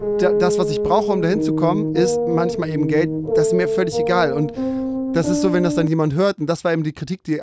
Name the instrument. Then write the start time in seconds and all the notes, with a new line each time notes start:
tuba
0.00 G#3
1.30 D#3
1.94 A#3
2.58 D#3
3.27 A3
3.92 A#3
4.55 C4
5.24 D4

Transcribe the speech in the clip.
das, was ich brauche, um dahin zu kommen, ist manchmal eben Geld. Das ist mir völlig egal. Und das ist so, wenn das dann jemand hört, und das war eben die Kritik, die